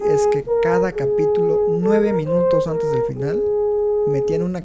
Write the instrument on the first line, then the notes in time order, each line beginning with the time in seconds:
horn
0.00 G#4
0.46 A#4
0.92 G#4
1.81 A4
2.02 A#4
2.25 C5
2.67 A#4
3.15 G#4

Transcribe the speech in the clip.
es que cada capítulo, nueve minutos antes del final, metían una